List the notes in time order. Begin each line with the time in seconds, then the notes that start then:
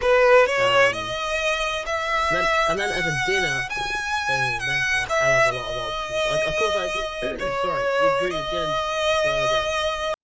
0.01 B4
0.46 C#5
0.92 D#5
1.85 E5
2.77 F#5
3.69 G#5
4.59 F#5
5.09 E5
5.51 D#5
7.39 C#5
8.30 D#5